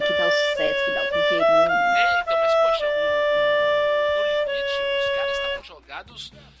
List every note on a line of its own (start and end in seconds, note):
0.00 0.56 D5
0.56 1.11 C#5
1.11 1.39 D5
1.39 1.67 E5
1.67 2.23 F5
2.26 2.79 E5
2.79 4.46 D5
4.46 5.58 C#5